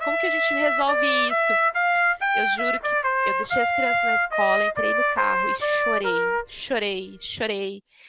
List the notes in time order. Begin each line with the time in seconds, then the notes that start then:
0.00 E5
0.87 D5
1.29 E5
1.74 F5
2.20 G5
2.57 E5
2.83 D5
3.03 C5
3.49 F5
4.30 D#5
4.76 D5
5.16 C5
5.60 D5
6.03 A#4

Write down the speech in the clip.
Como que a gente resolve isso? Eu juro que eu deixei as crianças na escola, entrei no carro e chorei, chorei, chorei.